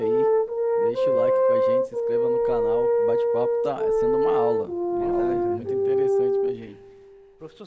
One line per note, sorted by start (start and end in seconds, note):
0.00 0.47 A4
0.47 0.94 A#4
0.94 1.87 C5
1.92 3.76 A#4
3.76 4.67 A4
4.67 5.60 F4
5.64 6.58 G4